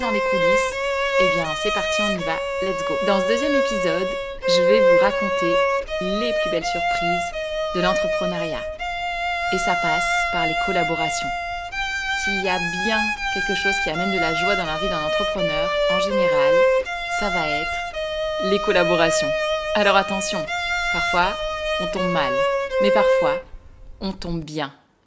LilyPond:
\new Staff \with { instrumentName = "violin" } { \time 4/4 \tempo 4 = 82 c''4 cis''4 dis''4 cis''4~ | cis''2 c''4 cis''4 | dis''4 f''4 dis''2 | f''1 |
g''4 gis''4 g''4 f''4 | dis''4 d''4 c''4 f''4~ | f''8 dis''2.~ dis''8 | f''4 dis''4 cis''4 c''4 | }